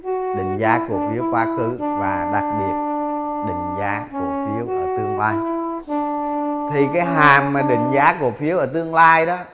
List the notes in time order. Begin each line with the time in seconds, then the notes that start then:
0.00 F#4
0.58 E4
0.88 D4
1.15 E4
1.74 D4
4.07 C#4
4.63 F#4
5.23 E4
5.84 D4
6.98 C#4
7.54 D4